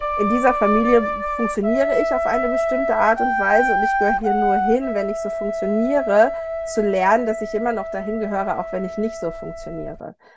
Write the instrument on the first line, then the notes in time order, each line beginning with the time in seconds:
flute
0.00 D5
1.62 E5
3.14 G5
4.22 F#5
4.75 E5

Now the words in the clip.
in dieser Familie funktioniere ich auf eine bestimmte Art und Weise und ich gehöre hier nur hin, wenn ich so funktioniere, zu lernen, dass ich immer noch dahin gehöre, auch wenn ich nicht so funktioniere.